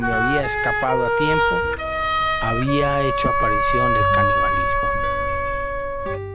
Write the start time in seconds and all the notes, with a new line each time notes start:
0.00 F#4
0.42 G#4
0.88 A#4
1.78 D#5
2.65 C#5